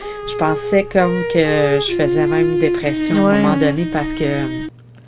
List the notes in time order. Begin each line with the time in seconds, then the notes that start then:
0.00 G#4
0.96 A#4
1.44 G#4
1.88 F4
2.81 D#4
3.28 C#4
3.76 D#4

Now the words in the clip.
Je pensais comme que je faisais même dépression à un moment donné parce que